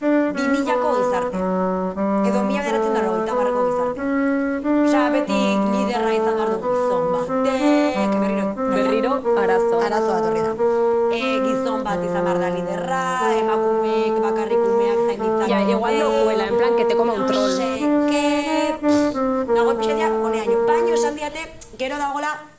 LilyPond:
\new Staff \with { instrumentName = "bassoon" } { \time 4/4 \tempo 4 = 91 d'8 cis'8 b4 fis4 g4 | a4 b4 cis'4 d'4 | g4 a4 b4 c'8 d'8 | g4 c'4 ais4 a4 |
ais4 c'4 f2 | a2 ais4 a8 g8 | a4 ais4 c'4 d'4 | dis'8 d'8 c'8 ais8 a4 ais4 | }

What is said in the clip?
bimilako gizartea. Edo mila beratzen da logeita marreko gizartea. Osea, beti liderra izan behar du gizon batek, berriro? Berriro arazoa. Arazo bat horri da. E, gizon bat izan behar da liderra, emakumeek bakarrik umeak zain ditzakete. Ja, igual no cuela, en plan, que te coma un troll. No seke, nago pixatia, honeaino. Baino esan diate, gero dagola